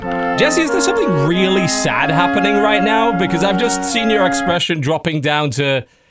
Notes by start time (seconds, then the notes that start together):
0.00 F3 C4 A4 F5
0.35 D#5
0.63 A#3 C#4 F4 C#5
0.99 C#4 F#4
1.30 G#3 C4 G#4 D#5
1.95 C#4 F5
2.62 C#3
3.24 F#3 A#4 F#5
3.89 C#4 G#4 F5